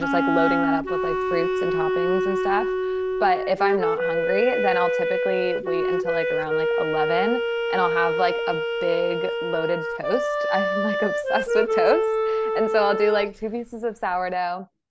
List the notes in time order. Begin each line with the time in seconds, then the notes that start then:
0.00 C#4
0.83 F#4
3.57 G4
3.78 A4
3.97 B4
5.63 F#4
6.02 B4
6.46 A#4
10.01 D5
11.24 C5
11.46 A#4
11.66 A4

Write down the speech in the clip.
just like loading that up with like fruits and toppings and stuff. But if I'm not hungry, then I'll typically wait until like around like 11 and I'll have like a big loaded toast. I'm like obsessed with toast. And so I'll do like two pieces of sourdough